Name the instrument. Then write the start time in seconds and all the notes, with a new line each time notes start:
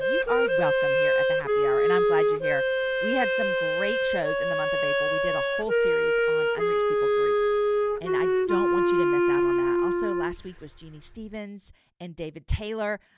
clarinet
0.00 C5
0.26 A#4
0.47 C5
1.44 G#4
2.39 C5
4.22 C#5
5.67 A#4
6.57 G#4
8.03 F#4
8.47 F4